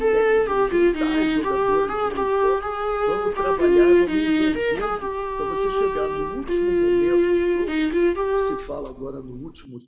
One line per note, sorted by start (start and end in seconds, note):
0.00 0.46 A4
0.46 0.70 G4
0.71 0.94 F4
0.94 1.42 D#4
1.43 1.88 G4
1.88 2.12 G#4
2.16 2.61 G4
2.61 3.33 G#4
3.36 3.59 G4
3.59 4.07 F4
4.07 4.54 D#4
4.54 4.78 A#4
4.80 5.00 G#4
5.00 6.44 G4
6.48 7.67 F4
7.67 7.91 D#4
7.92 8.15 F4
8.15 8.63 G4